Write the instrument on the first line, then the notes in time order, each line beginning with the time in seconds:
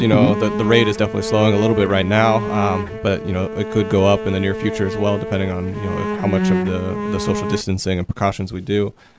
cello
0.00 G#3
0.94 A3
1.91 G#3
2.87 A3
5.73 G#3
6.19 F#3
6.68 G#3